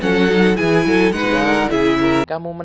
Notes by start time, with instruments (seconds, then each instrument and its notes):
0.00 cello F#3, viola C#4, violin A4 F#5
0.30 viola D#4
0.55 cello E3, viola E4, violin G#4 G#5
0.85 cello F#3, violin A4
1.11 cello G#3, viola D#4, violin B4 F#5
1.42 violin A#4
1.69 cello C#3, viola E4, violin G#4 E5
2.00 violin A#4